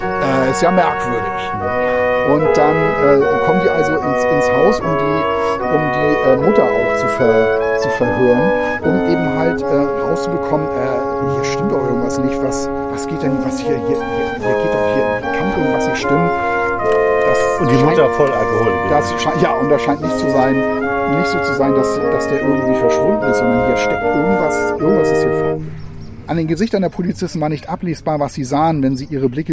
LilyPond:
<<
  \new Staff \with { instrumentName = "trumpet" } { \time 4/4 \tempo 4 = 75 cis''2 dis''4 e''4 | fis''4 dis''4 cis''4 dis''4 | e''4 fis''8 gis''16 a''16 gis''4 fis''4 | f''1~ |
f''4. g''8 gis''4 g''4 | f''4 dis''4 d''2~ | d''4 dis''4 f''4 dis''4~ | dis''4 f''2 dis''4 | }
  \new Staff \with { instrumentName = "horn" } { \time 4/4 ais'2 b'2 | cis''4 b'4 gis'8 ais'8 b'4~ | b'4 cis''4 b'4 a'8 gis'8~ | gis'1~ |
gis'4 ais'4 c''4 ais'4 | gis'8 ais'8 c''4 ais'2~ | ais'4 gis'2. | g'4 c''4 ais'8 gis'8 g'4 | }
  \new Staff \with { instrumentName = "trombone" } { \time 4/4 fis'2. gis'4 | fis'2 e'4 fis'4 | e'2 d'4 dis'4 | cis'1~ |
cis'2 dis'4 cis'8 dis'8 | f'1~ | f'4 dis'4 cis'4 c'8 cis'8 | dis'2 d'4 ais4 | }
  \new Staff \with { instrumentName = "tuba" } { \time 4/4 fis2 b4 ais8 gis8 | ais4 b4 cis'4 b8 a8 | gis4 a4 b4 c'4 | cis'2 cis4 cis'4~ |
cis'8 c'8 ais4 gis4 ais8 c'8 | cis'4 a4 ais2~ | ais4 c'4 cis'4 gis8 ais8 | c'8 ais8 gis4 ais4 dis4 | }
>>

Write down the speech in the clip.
Äh, ist ja merkwürdig. Und dann äh, kommen die also ins, ins Haus, um die, um die äh, Mutter auch zu, ver, zu verhören, um eben halt äh, rauszubekommen, äh, hier stimmt doch irgendwas nicht, was, was geht denn, was hier, hier, hier, hier geht doch, hier, hier kann irgendwas nicht stimmen. Das Und die scheint- Mutter voll scheint, ja, und das scheint nicht zu sein, nicht so zu sein, dass, dass der irgendwie verschwunden ist, sondern hier steckt irgendwas, irgendwas ist hier faul. An den Gesichtern der Polizisten war nicht ablesbar, was sie sahen, wenn sie ihre Blicke